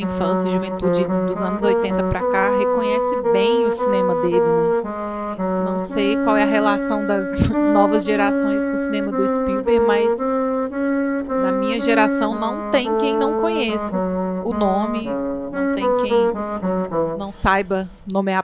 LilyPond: \new Staff \with { instrumentName = "bassoon" } { \time 4/4 \tempo 4 = 112 fis4. f8 fis8 gis8 ais8 fis8 | b2 ais4 b4 | ais4 gis4 fis4 cis'4~ | cis'2 d'4 cis'4~ |
cis'4 c'4 ais4 c'4 | cis'4 c'4 cis'4 gis4 | a4. gis8 fis4 gis4 | cis4 cis'8 b8 ais8 gis8 fis8 e8 | }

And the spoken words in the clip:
infância e juventude dos anos 80 para cá reconhece bem o cinema dele, né? Não sei qual é a relação das novas gerações com o cinema do Spielberg, mas na minha geração não tem quem não conheça o nome, não tem quem não saiba nomear